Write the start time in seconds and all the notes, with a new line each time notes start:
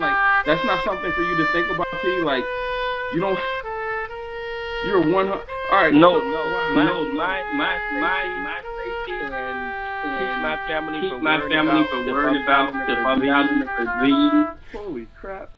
0.00 G4
0.44 C5
0.91 D5
1.80 C5
2.27 B4
3.18 C5
3.63 A4
4.08 A#4
5.47 C5
5.93 A#4
7.29 G#4
8.63 A#4
9.08 G#4
9.30 G4
11.39 C5
12.29 G#4
12.72 G4
13.19 G#4
13.65 G4
13.85 F4
14.09 E4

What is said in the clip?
Like that's not something for you to think about. T. Like you don't. You're one. All right. No, so- no. Wow. My, no, no, my, my, my, my safety and and keep my family keep from my worrying family about from worrying I'm about down if the I'm down in the ravine Holy crap.